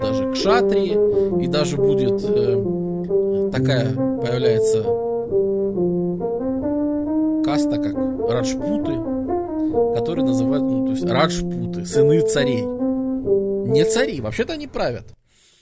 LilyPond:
\new Staff \with { instrumentName = "tuba" } { \time 4/4 \tempo 4 = 136 c'4 g4 gis8 g8 f4 | g4 gis8 g8 f4 g4 | c4 c'8 ais8 a4 ais4 | g4 f4 ais8 c'8 d'4 |
dis'4 d'4 c'8 ais8 c'8 d'8 | e'8 c'8 f'8 dis'8 ais4 c'4~ | c'4 f2 a4 | b4 c'4 g4 a4 | }